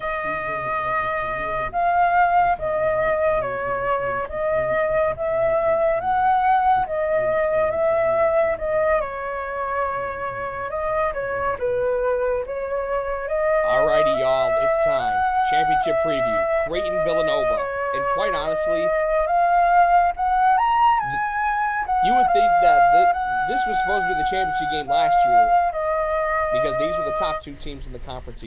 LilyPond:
\new Staff \with { instrumentName = "flute" } { \time 4/4 \tempo 4 = 70 dis''2 f''4 dis''4 | cis''4 dis''4 e''4 fis''4 | dis''4 e''4 dis''8 cis''4.~ | cis''8 dis''8 cis''8 b'4 cis''4 dis''8~ |
dis''8 e''4 fis''4 e''4 dis''8~ | dis''8 cis''4 dis''4 f''4 fis''8 | ais''8 gis''4 fis''8 f''4 fis''4~ | fis''4 f''4 dis''2 | }